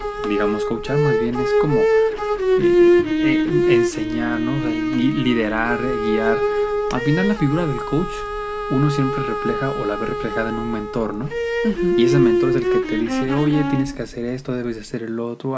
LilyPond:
\new Staff \with { instrumentName = "viola" } { \time 4/4 \tempo 4 = 138 gis'2 a'4 gis'4 | a'4 gis'8 fis'8 f'4 dis'4 | f'4 dis'2.~ | dis'4 gis'2. |
ais'4 gis'2.~ | gis'1~ | gis'2 ais'4 f'4~ | f'4 fis'8 dis'8 c'8 cis'16 dis'16 cis'4 | }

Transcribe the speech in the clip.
digamos, coachar más bien es como eh, eh, enseñar, ¿no? O sea, liderar, guiar. Al final la figura del coach uno siempre refleja o la ve reflejada en un mentor, ¿no? Y ese mentor es el que te dice, oye, tienes que hacer esto, debes de hacer el otro.